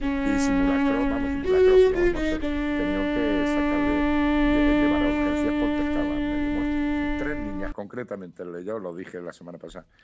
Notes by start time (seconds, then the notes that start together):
0.00 C#4
1.44 F#4
1.94 F4
2.14 D#4
2.41 D4